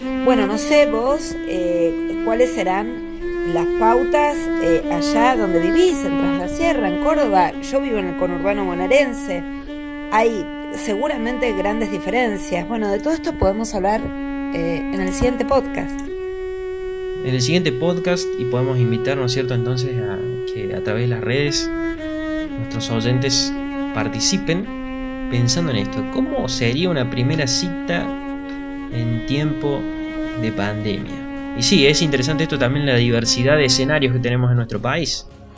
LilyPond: \new Staff \with { instrumentName = "viola" } { \time 4/4 \tempo 4 = 56 c'8 d'8 e'2 f'4 | e'8 d'8 e'8 cis'8 d'4 cis'4~ | cis'4 d'2.~ | d'4 cis'2 fis'4~ |
fis'1 | e'8 dis'8 cis'2 c'4~ | c'4 cis'2 dis'4~ | dis'4 cis'2 c'4 | }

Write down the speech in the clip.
Bueno, no sé vos eh, cuáles serán las pautas eh, allá donde vivís, en Tras la Sierra, en Córdoba. Yo vivo en el conurbano bonaerense. Hay seguramente grandes diferencias. Bueno, de todo esto podemos hablar eh, en el siguiente podcast. En el siguiente podcast y podemos invitar, ¿no es cierto? Entonces a que a través de las redes nuestros oyentes participen pensando en esto. ¿Cómo sería una primera cita en tiempo de pandemia? Y sí, es interesante esto también la diversidad de escenarios que tenemos en nuestro país.